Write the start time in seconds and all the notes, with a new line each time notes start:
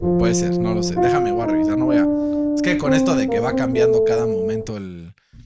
0.01 F3
0.96 F4
1.42 D#4
1.86 D4
2.84 C4
3.28 A#3
3.51 C4
3.73 A3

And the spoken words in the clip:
Puede ser, no lo sé. Déjame, voy a revisar. No voy a. Es que con esto de que va cambiando cada momento el.